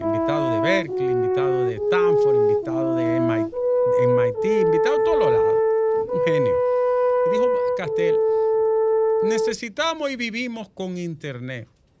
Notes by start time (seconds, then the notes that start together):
0.00 E4
0.88 F#4
1.75 G#4
2.62 E4
3.52 B4
4.34 A4
6.08 B4
7.83 A4